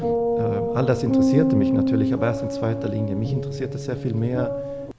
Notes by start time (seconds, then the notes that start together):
0.00 A#3
1.07 C4
2.15 C#4
3.25 C#3
4.33 C#4